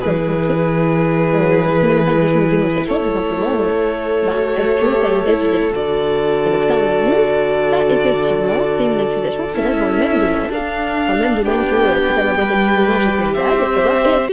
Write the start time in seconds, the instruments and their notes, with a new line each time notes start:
0.00 cello E3, viola E4, violin G#4 B4
2.86 cello A3, violin A4 C#5
4.30 viola F#4
4.79 viola G4
5.26 viola E4
5.71 cello D3, viola F#4, violin D5
9.53 cello C#4, viola E4, violin E5
10.49 viola D4, cello D4, violin F5
11.42 cello B3, violin G4 G5
12.38 cello G3, viola G4, violin B4
13.33 cello C4, violin C5 E5